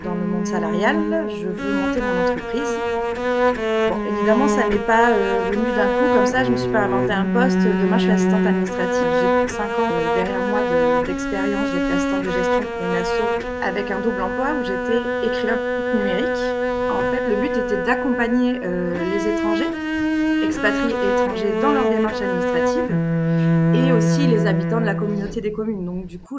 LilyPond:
\new Staff \with { instrumentName = "cello" } { \time 4/4 \tempo 4 = 76 gis2 cis'8 b8 ais4 | b8 a8 gis4 ais4 b4 | b,4 fis2 b4 | ais4 b4 cis'4. b8 |
ais4 b2.~ | b1 | e'4 dis'4 cis'8 b8 a4 | b4 e2. | }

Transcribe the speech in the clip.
dans le monde salarial. Je veux monter mon entreprise. Bon, évidemment, ça m'est pas euh, venu d'un coup comme ça. Je me suis pas inventé un poste. Demain, je suis assistante administrative. J'ai plus de cinq ans derrière moi d'expérience. j'étais assistante de gestion pour une asso avec un double emploi où j'étais écrivain numérique. En fait, le but était d'accompagner les étrangers expatriés étrangers dans leur démarche administrative et aussi les habitants de la communauté des communes. Donc du coup,